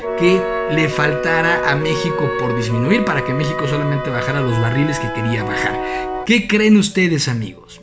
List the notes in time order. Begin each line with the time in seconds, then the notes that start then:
0.00 A#3 F#4 C#5 E5
0.87 B3 B4 D#5
1.78 A#3 C#5
2.67 B3 B4 D#5
4.47 E4 G#5
5.35 D#4 F#4 F#5